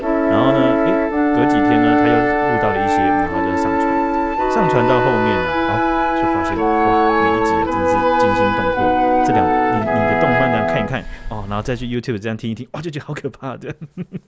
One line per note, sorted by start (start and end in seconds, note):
0.00 1.09 C#4
0.00 1.11 E4
0.00 4.37 A4
0.00 1.10 E5
1.09 3.27 D4
1.09 3.28 D4
1.09 2.73 F#5
2.73 3.28 G5
3.28 4.37 C#4
3.28 4.36 E4
3.28 5.46 A5
4.36 5.45 D#4
4.36 5.45 F#4
4.36 6.55 B4
5.45 6.54 E4
5.45 8.75 E4
5.45 6.55 G#5
6.54 7.63 A3
6.54 7.65 C#5
6.54 7.08 F#5
7.08 7.35 G#5
7.39 7.66 A5
7.65 8.73 B3
7.65 9.29 B4
7.65 8.72 G#5
8.72 9.82 B2
8.72 9.81 D#4
8.72 9.79 F#5
9.31 9.85 A4
9.79 10.91 E3
9.79 10.90 B3
9.79 10.88 E5
9.85 10.94 G#4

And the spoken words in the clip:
然后呢，诶，隔几天呢，他又录到了一些，然后他就上传。上传到后面呢，哦，就发现哇，每一集啊，真的是惊心动魄。这两，你你的动漫这样看一看哦，然后再去 YouTube 这样听一听，哇，就觉得好可怕的。